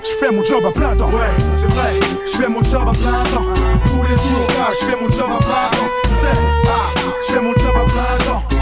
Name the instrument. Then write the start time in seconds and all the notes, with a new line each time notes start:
violin
0.00 A4
0.76 G4
3.04 F#4
3.80 B4
5.32 C#5
5.72 B4
6.09 A#4
6.84 B4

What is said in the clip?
que je fais mon job à plein temps. Ouais, c'est vrai, je fais mon job à plein temps. Tous les jours, je fais mon job à plein temps. Tu sais, ah, je fais mon job à plein temps.